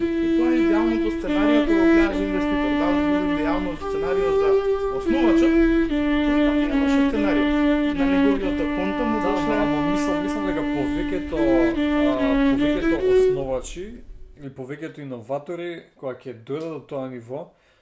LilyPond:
\new Staff \with { instrumentName = "viola" } { \time 4/4 \tempo 4 = 143 e'2. d'4 | e'4 d'2.~ | d'4 g'2. | e'2 d'2 |
cis'4 d'2 cis'4 | d'1~ | d'2. e'4 | d'4 cis'4 d'8 e'8 fis'4 | }